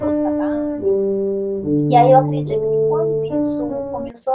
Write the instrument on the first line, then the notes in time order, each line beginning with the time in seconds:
tuba
0.00 D4
0.81 G3
1.63 D3
2.47 A3
3.30 D4
3.68 C#4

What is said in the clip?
do trabalho. E aí eu acredito que quando isso começou